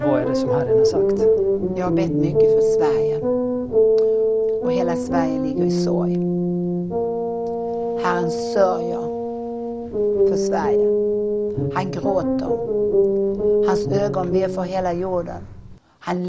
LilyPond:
\new Staff \with { instrumentName = "tuba" } { \time 4/4 \tempo 4 = 130 d'8 c'8 b8 a8 g8 a8 g8 fis8 | e8 d8 a2 b4 | a2 b4 c'4 | f2. ais4~ |
ais1~ | ais4. gis8 g4 gis4~ | gis4 cis4 cis'8 c'8 ais8 gis8 | g4 gis4 cis4 fis4 | }